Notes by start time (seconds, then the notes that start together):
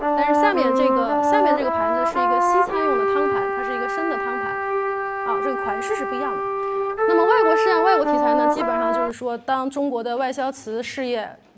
0.00 D4
0.53 C4
1.06 D4
1.61 E4
2.14 F4
2.69 G4
6.97 A4
8.03 D4
8.59 E4